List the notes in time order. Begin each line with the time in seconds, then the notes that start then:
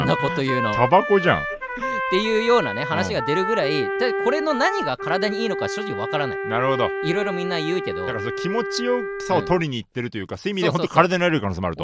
0.00 B4
0.47 C5
0.90 D5
1.60 C5
1.67 B4
1.80 C5
2.23 B4
3.17 A4
3.62 G4
4.48 A4
4.98 G4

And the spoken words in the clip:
そんなこと言うの。タバコじゃん。っていうようなね話が出るぐらい、でこれの何が体にいいのか正直わからない。なるほど。いろいろみんな言うけど。だからその気持ちよさを取りに行ってるというか、そういう意味で本当体になれる可能性もあると。